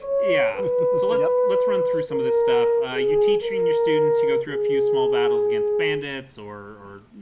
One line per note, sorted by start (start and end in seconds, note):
0.00 0.53 C#5
0.54 2.09 B4
2.09 2.88 A#4
2.91 3.41 G#4
3.41 4.46 A#4
4.48 6.06 G#4